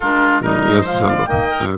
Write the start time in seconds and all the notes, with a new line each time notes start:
0.00 G#3 D4 F4 A#4
0.41 G3 D#4 A#4 D#5
0.80 F3 G#3 C5 F5
1.08 D5
1.26 D#3 A#3 D#5 G5
1.49 A#4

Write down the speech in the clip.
Eh, I SSL då, eh,